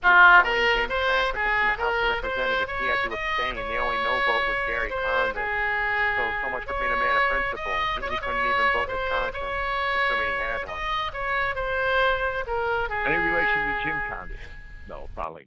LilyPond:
\new Staff \with { instrumentName = "oboe" } { \time 4/4 \tempo 4 = 135 f'4 ais'4 c''4 gis'4 | ais'4 c''4 cis''4 dis''4 | cis''2. c''4 | gis'2. cis''4~ |
cis''4 dis''4 cis''16 dis''16 cis''4. | c''4 cis''2. | dis''4 cis''4 c''2 | ais'4 gis'2. | }